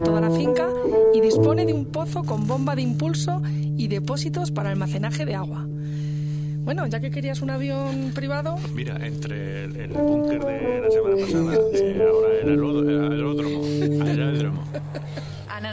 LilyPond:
\new Staff \with { instrumentName = "tuba" } { \time 4/4 \tempo 4 = 133 e4 b4 a4 a,4 | d1~ | d1~ | d1~ |
d1~ | d2 d'4 cis'8 b8 | a8 g8 e8 a8 g8 a4 d8~ | d1 | }